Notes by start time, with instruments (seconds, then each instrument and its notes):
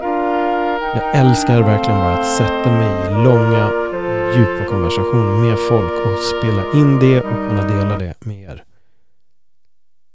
0.00 bassoon D4, clarinet F4, oboe A#4, flute F5
0.79 clarinet D#4, bassoon D#4, flute G5
1.20 clarinet D4
1.54 bassoon A3, clarinet C4, oboe C5, flute F5
2.36 flute D#5
3.10 bassoon A#3, clarinet F4, oboe A#4, flute D5
3.91 bassoon F3, oboe A4, flute C5
4.66 bassoon A#3, oboe A#4, flute D5
6.42 bassoon G#3
7.21 bassoon G3, clarinet D#4, flute D#5